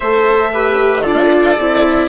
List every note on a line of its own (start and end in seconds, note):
0.00 1.05 A3
0.00 0.52 A4
0.00 0.52 C5
0.00 1.03 E5
0.52 1.04 G4
0.52 1.02 B4
1.02 1.57 D4
1.02 1.57 F4
1.02 2.07 A4
1.02 2.07 D5
1.60 2.07 C4
1.60 2.07 E4